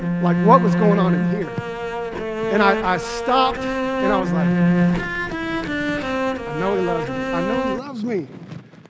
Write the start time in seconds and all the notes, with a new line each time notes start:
0.00 F3
1.41 A#3
2.18 A3
2.84 A#3
3.55 C4
4.23 F3
4.98 F4
5.30 E4
5.66 D4
6.01 C4
6.36 A#3
7.07 C4